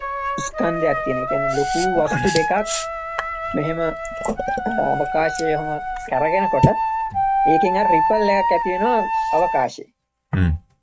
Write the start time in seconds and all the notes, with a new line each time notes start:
0.00 C#5
0.52 D#5
1.28 E5
1.53 F#5
2.05 G#5
2.54 E5
4.35 F#5
4.47 G5
4.57 F#5
6.10 A5
7.13 G5
7.63 A5
8.12 A#5
8.63 A5